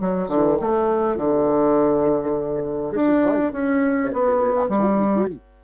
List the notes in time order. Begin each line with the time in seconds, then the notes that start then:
0.00 F#3
0.28 D3
0.60 A3
1.16 D3
2.94 D4
3.52 C#4
4.13 B3
4.68 G3